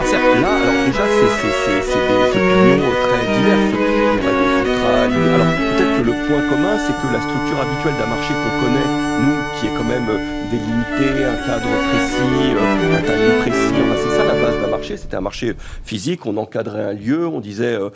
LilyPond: <<
  \new Staff \with { instrumentName = "violin" } { \time 4/4 \tempo 4 = 129 b'4 fis''4 e''2 | dis''4 cis''4 dis''2 | b'4 cis''4 dis''4 e''4~ | e''4 fis''2.~ |
fis''1~ | fis''2.~ fis''8 e''8 | fis''2. e''8 fis''16 g''16 | fis''4 e''8 d''2~ d''8 | }
  \new Staff \with { instrumentName = "violin" } { \time 4/4 fis'2 b'4 cis''4 | b'4 ais'4 b'4 ais'4 | gis'4 fis'2 g'4 | a'1~ |
a'1~ | a'1~ | a'4 cis''4 fis'4 b'8 g'8 | a'4 g'8 fis'2~ fis'8 | }
  \new Staff \with { instrumentName = "viola" } { \time 4/4 dis'4 cis'4 gis'4 fis'4~ | fis'2. dis'4~ | dis'4 cis'4 b2 | cis'4 d'2.~ |
d'1~ | d'1~ | d'4 cis'4 d'2~ | d'8 b8 cis'4 a2 | }
  \new Staff \with { instrumentName = "cello" } { \time 4/4 b4 ais4 gis4 ais4 | b4 fis4 b4 g4 | gis4 ais4 b4 e4 | a4 d'2 d4~ |
d1~ | d2. d'4~ | d'8 cis'8 b8 ais8 b8 a8 g8 e8 | a4 a,4 d2 | }
>>